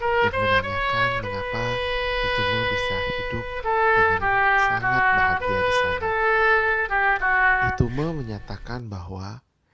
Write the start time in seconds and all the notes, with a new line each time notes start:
0.00 A#4
0.32 C5
0.62 C#5
1.23 B4
3.64 A4
4.20 G4
4.81 F#4
5.40 B4
6.01 A4
6.89 G4
7.19 F#4